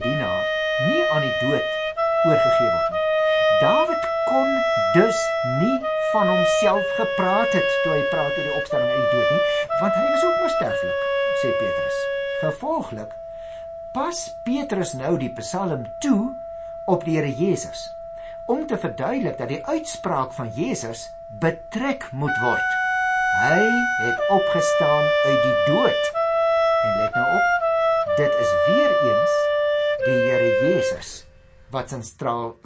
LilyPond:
\new Staff \with { instrumentName = "clarinet" } { \time 4/4 \tempo 4 = 62 dis''2 e''4 dis''4 | e''2 dis''4 cis''4~ | cis''4 d''4 e''4 cis''4~ | cis''4 e''2.~ |
e''1~ | e''2. fis''4~ | fis''4 d''2 e''4 | f''8 e''8 d''2 c''4 | }